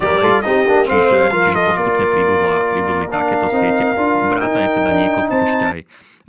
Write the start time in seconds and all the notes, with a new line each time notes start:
0.00 G3 G4 A#4 D5
0.21 F4 A4
0.41 C4 D#4 G4 D#5
0.68 A#3 D4
0.85 A3 C4 C5 F5
1.10 G3
1.31 F3 F4 A#4
1.54 A4 D#5
1.76 A#3 A#4 D5
3.10 D4 F5
3.51 C4 D#4
3.96 D4 F4
4.40 D#4 G5
4.88 D4
5.29 C4 C5 A5